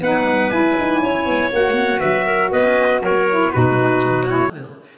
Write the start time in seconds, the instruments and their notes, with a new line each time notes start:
0.00 tuba B3, saxophone D#4, clarinet B4, trumpet F#5
0.50 saxophone E4, tuba E4, trumpet G#5
0.79 tuba D#4
1.02 tuba C#4, clarinet C#5
1.25 tuba B3
1.52 tuba A#3, saxophone F#4, trumpet F#5
1.99 tuba F#3, clarinet B4, trumpet E5
2.26 clarinet A#4
2.51 tuba B3, clarinet B4, trumpet D#5
3.01 tuba F#3, clarinet A#4, trumpet C#5
3.29 saxophone E4
3.51 tuba B2, saxophone D#4, clarinet F#4, trumpet B4
4.27 saxophone E4, trumpet C#5